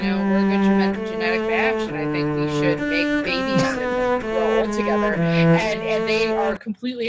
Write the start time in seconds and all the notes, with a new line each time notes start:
0.00 G3
0.95 A3
1.89 D3
2.78 D4
3.27 C4
3.74 B3
4.21 A3
4.65 G#3
5.16 E3
5.61 A3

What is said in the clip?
know we're a good gene- genetic match and i think we should make babies and grow old together and and they are completely